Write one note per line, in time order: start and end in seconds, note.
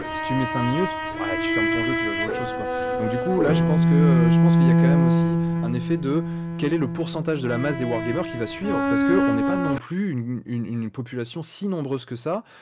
0.00 1.14 D#4
1.14 2.30 E4
2.30 3.46 B3
3.47 7.50 E3
7.50 8.62 E4
8.62 9.78 C#4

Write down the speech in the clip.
Si tu mets 5 minutes, ouais, tu fermes ton jeu, tu vas jouer autre chose quoi. Donc du coup là, je pense que euh, je pense qu'il y a quand même aussi un effet de quel est le pourcentage de la masse des wargamers qui va suivre parce que on n'est pas non plus une, une- population si nombreuse que ça.